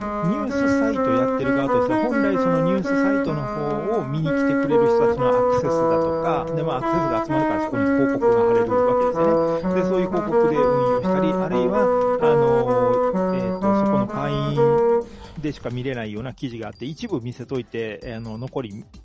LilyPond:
\new Staff \with { instrumentName = "bassoon" } { \time 4/4 \tempo 4 = 128 gis4 cis'4 c'4 cis'8 b8 | dis'8 cis'8 c'4 cis'4 gis4~ | gis4 cis'4 ais4 b4 | e2~ e8 e'4 dis'8~ |
dis'8 cis'4 ais4 b4 e8~ | e8 fis4 gis8 ais8 b4 fis8~ | fis8 b,8 b4 ais4 b4 | fis4 g4 gis4 ais4 | }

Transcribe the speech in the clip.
ニュースサイトやってる側としては、本来そのニュースサイトの方を見に来てくれる人たちのアクセスだとか、で、まあアクセスが集まるからそこに広告が貼れるわけですよね。で、そういう広告で運用したり、あるいは、あの、えっ、ー、と、そこの会員でしか見れないような記事があって、一部見せといて、あの、残り